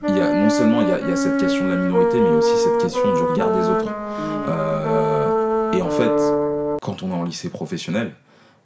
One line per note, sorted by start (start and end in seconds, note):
0.02 0.99 D4
0.99 1.92 C#4
1.92 2.89 A#3
2.92 3.37 B3
3.37 3.84 A3
3.84 4.80 G#3
4.83 5.80 A3
5.82 6.79 D3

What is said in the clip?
Il y a, non seulement il y a, il y a cette question de la minorité, mais aussi cette question du regard des autres. Mm. Euh, et en fait, quand on est en lycée professionnel,